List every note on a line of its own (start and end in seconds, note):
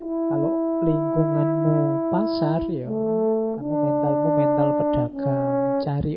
0.00 2.84 E4
2.84 3.59 A3
3.59 5.11 D4
5.11 5.87 C#4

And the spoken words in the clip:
kalau lingkunganmu pasar ya kamu mentalmu mental pedagang, cari